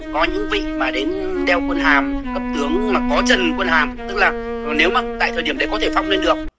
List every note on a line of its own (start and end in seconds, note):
0.00 1.34 D#4
1.34 2.23 C#4
2.23 3.97 B3
3.97 5.54 A#3
5.56 6.45 D#4